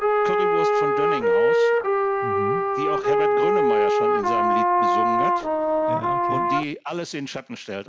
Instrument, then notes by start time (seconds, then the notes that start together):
trombone
0.00 G#4
1.21 A#4
1.83 G4
3.03 G#4
4.23 F4
5.43 D#4
6.02 F4